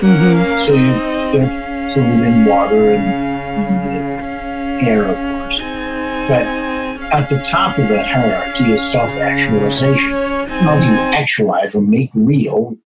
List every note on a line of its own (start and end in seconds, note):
0.00 0.68 A#3
0.00 0.70 C#4
0.00 1.06 A#4
0.00 0.35 F#5
0.35 0.70 F5
0.68 1.38 C4
0.68 1.40 D#4
0.68 1.40 D#5
1.06 11.16 G#4
1.40 5.57 C#4
1.40 2.79 C#4
1.40 5.58 F5
2.79 4.19 C#3
4.20 5.59 C#4
5.57 6.95 C4
5.57 6.97 D#4
5.57 6.98 G#5
6.95 9.05 C#4
6.95 10.46 C#4
6.95 9.76 F5
9.07 9.77 C#3
9.76 10.48 C#4
9.76 10.45 C#5
10.46 11.16 C4
10.46 11.16 D#4
10.46 11.16 G#5